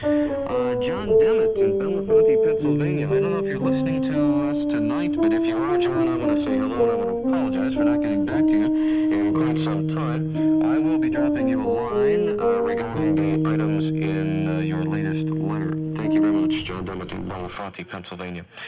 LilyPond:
\new Staff \with { instrumentName = "tuba" } { \time 4/4 \tempo 4 = 116 d'8 cis'8 b4 a4 g4 | a4 d4 g4 c'4 | d'2 e'4 f'8 e'8 | d'8 c'8 ais4 c'4 d'4 |
dis'2 dis2 | dis'4. d'8 c'8 ais8 gis4 | ais4 dis2.~ | dis2. dis'4 | }